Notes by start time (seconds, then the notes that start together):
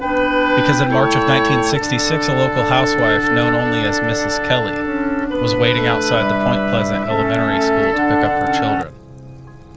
0.00 B3 D4 B4 G5
0.87 A3 E4 C#5
1.73 D3 D4 A4 F#5
3.54 D4
4.85 C#4
5.29 B3 B4
5.74 A3
6.18 G3 E5
7.08 A3 C#4 A4
7.90 D3 D4 F#5
8.41 C#4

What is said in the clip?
Because in March of 1966, a local housewife known only as Mrs. Kelly was waiting outside the Point Pleasant Elementary School to pick up her children.